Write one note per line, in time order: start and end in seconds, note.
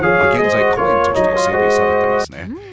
0.00 0.19 F3
0.00 0.58 G#4
0.00 0.39 C#5
0.00 0.38 F5
0.21 0.37 F#3
0.37 0.75 G#3
0.37 0.78 C5
0.37 0.75 D#5
0.59 0.77 F#4
0.76 1.14 A#3
0.76 1.13 F4
0.76 1.13 C#5
0.76 1.51 C#5
1.13 1.52 F#3
1.13 1.32 D#4
1.13 2.25 D#5
1.35 1.52 F4
1.51 2.25 G#3
1.51 2.25 F#4
1.51 2.25 C5